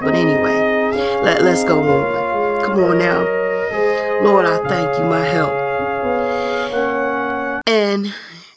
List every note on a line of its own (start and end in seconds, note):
0.00 0.92 C4
0.00 0.95 D#4
0.00 1.85 G#4
0.00 0.92 D#5
0.92 1.40 C#4
0.92 1.41 C#4
0.92 2.76 F5
1.40 1.87 C4
1.40 1.85 D#4
1.85 2.32 A#3
1.85 2.78 F4
1.85 3.70 C#5
2.32 2.77 G#3
2.77 3.70 F#3
2.77 3.71 A#4
2.77 4.62 D#5
3.71 4.63 G#3
3.71 6.71 G#4
3.71 4.64 C5
4.63 5.78 C#3
4.63 7.62 C#5
4.63 6.71 F5
5.78 6.01 C#4
6.02 6.70 B3
6.70 7.62 A#3
6.70 7.62 C#4
6.70 7.62 F#5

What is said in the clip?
But anyway, let, let's go on. Come on now. Lord, I thank you, my help. And